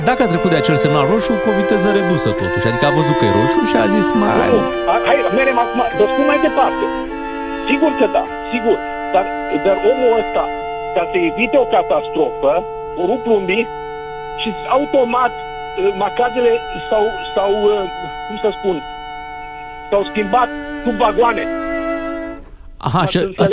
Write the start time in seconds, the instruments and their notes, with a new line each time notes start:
0.00 cello A3, viola A4, violin C5 F5
1.18 cello E4, viola G4, violin G5
2.34 viola F4, violin A5
2.41 cello F4
2.97 cello E4
3.55 cello D4, violin D5
4.14 cello C4
4.71 cello A#3, violin G5
5.91 cello C4, viola E4, violin C5
6.46 violin A#4
7.07 cello C#4, violin A4 A5
8.26 viola D4, cello D4, violin F5
10.61 cello D3
12.97 violin F#5
20.02 cello D4
21.18 cello C#4, viola E4, violin E5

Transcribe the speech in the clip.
dacă a trecut de acel semnal roșu, cu o viteză redusă totuși, adică a văzut că e roșu și a zis mai... Nu, a- hai, merem acum, vă spun mai departe. Sigur că da, sigur. Dar, dar omul ăsta, ca să evite o catastrofă, o rup plumbii și automat uh, macazele s-au, s-au uh, cum să spun, s-au schimbat sub vagoane. Aha, M-ați și înțeles?